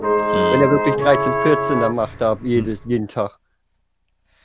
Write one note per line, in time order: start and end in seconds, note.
0.00 0.97 G#3
0.00 0.97 D#4
0.00 1.96 G#4
0.00 0.99 C5
0.97 1.93 C#3
0.97 1.95 E4
0.97 1.96 C#5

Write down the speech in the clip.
Hm. Wenn er wirklich 13, 14 dann macht, da jedes, hm. jeden Tag.